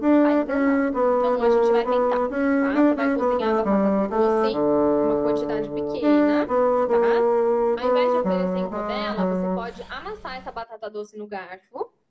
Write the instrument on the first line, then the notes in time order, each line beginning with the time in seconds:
bassoon
0.00 D4
0.47 C#4
0.93 B3
1.39 A#3
1.84 B3
2.29 C#4
2.74 D4
2.95 C#4
3.18 B3
3.39 A3
3.64 G3
4.09 A3
4.51 D3
6.01 D4
6.47 B3
6.87 A#3
7.80 B3
8.23 F#3
8.70 G#3
9.16 F#3